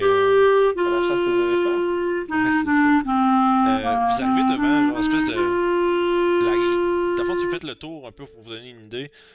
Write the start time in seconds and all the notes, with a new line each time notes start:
0.00 G4
0.75 F4
2.28 D#4
2.64 D4
3.04 C4
3.81 A#3
4.19 C4
4.56 D4
4.92 D#4
5.34 F4